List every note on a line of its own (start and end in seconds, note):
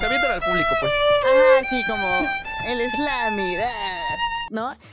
0.00 0.37 F5
0.41 0.82 E5
0.82 1.22 D5
1.22 1.62 C5
1.62 2.43 G5
2.44 3.66 A5
3.67 4.48 A#5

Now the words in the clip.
Se avientan al público, pues. Ajá, sí, como el slammy, eh, ¿no?